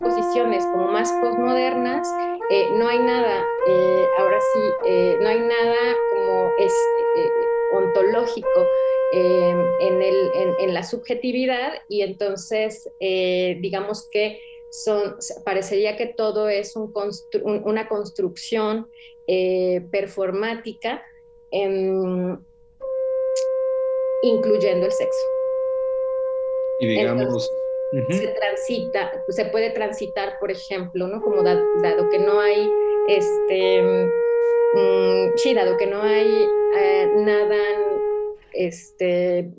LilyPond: \new Staff \with { instrumentName = "horn" } { \time 4/4 \tempo 4 = 50 f'2 ais'4 c''4 | ais'2. c''4~ | c''4 ais'2.~ | ais'1~ |
ais'2. c''4~ | c''1~ | c''2 gis'2 | ais'2 gis'2 | }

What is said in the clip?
posiciones como más postmodernas, eh, no hay nada, eh, ahora sí, no hay nada como es ontológico en, el, en, la subjetividad y entonces digamos que son, parecería que todo es una construcción eh, performática, incluyendo el sexo. Y digamos... Se transita, se puede transitar, por ejemplo, ¿no? Como dado que no hay, este, mm, sí, dado que no hay eh, nada este,